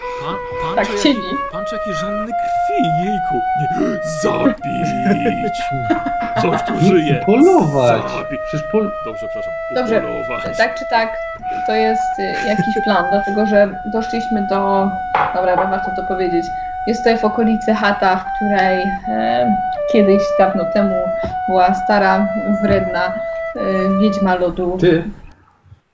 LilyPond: \new Staff \with { instrumentName = "flute" } { \time 4/4 \tempo 4 = 79 b'4. cis''8 dis''4 f''4 | fis''4 dis''4 f''2~ | f''2 dis''2 | e''2. fis''4 |
g''2 fis''2~ | fis''1 | g''4 fis''4 d''4 e''4 | fis''4 e''2 d''4 | }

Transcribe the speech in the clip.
Pan, pan, Tak jaki, chcieli. pan jaki żonny krwi, jejku. Nie, zabić! Coś tu żyje. Polować! Zabić. Przecież pol... Dobrze, przepraszam. Dobrze. Upolować. Tak czy tak, to jest y, jakiś plan, dlatego że doszliśmy do. Dobra, warto to powiedzieć. Jest tutaj w okolicy chata, w której e, kiedyś, dawno temu, była stara, wredna e, wiedźma lodu. Ty,